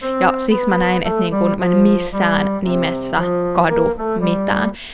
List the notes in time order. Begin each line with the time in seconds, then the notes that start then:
0.01 C4
0.49 B3
1.04 A3
1.30 G3
1.58 F3
2.11 G3
2.62 C3
3.16 F3
3.68 A#3
3.97 A3
4.19 G3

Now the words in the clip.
ja siksi mä näin, että niin kun mä en missään nimessä kadu mitään.